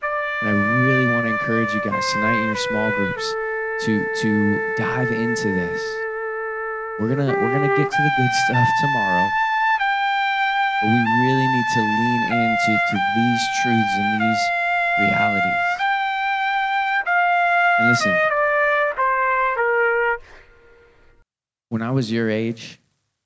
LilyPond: \new Staff \with { instrumentName = "trumpet" } { \time 4/4 \tempo 4 = 95 d''2. c''4 | b'4 a'2.~ | a'2.~ a'8 g'8~ | g'8 g''4 a''2 g''8~ |
g''4. a''2 f''8~ | f''8 g''2 f''4.~ | f''4 g''2 f''4~ | f''8 dis''8 d''4 c''4 ais'4 | }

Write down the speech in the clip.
but I really want to encourage you guys tonight in your small groups to, to dive into this we're going to we're going to get to the good stuff tomorrow. But we really need to lean into to these truths and these realities. And listen, when I was your age,